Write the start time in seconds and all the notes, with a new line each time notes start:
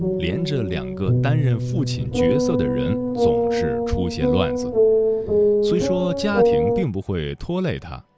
0.00 F#3
1.06 B2
2.13 B3
3.15 A#3
4.20 B3
4.72 A3
5.27 G#3
5.80 C#4
6.34 A#3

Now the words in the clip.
连着两个担任父亲角色的人总是出现乱子。虽说家庭并不会拖累他，